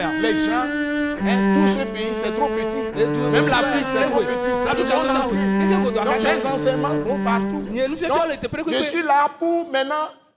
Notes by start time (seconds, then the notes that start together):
0.00 D#4
0.58 D4
1.19 G3
1.75 A3
2.93 D3
3.54 D4
3.81 C4
4.10 B3
4.70 C4
5.29 G3
5.86 A3
6.48 D3
7.06 G3